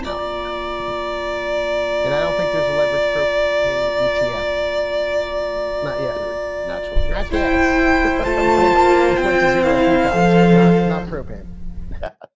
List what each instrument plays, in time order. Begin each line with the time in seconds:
0.00 cello A#3, viola F4, violin D5 A#5
7.30 viola E4, violin C5 G5
8.24 cello A3, viola F4, violin A5
8.71 cello A#3
9.16 cello C4, violin G5
9.63 viola E4, violin F5
10.11 cello F3, viola A4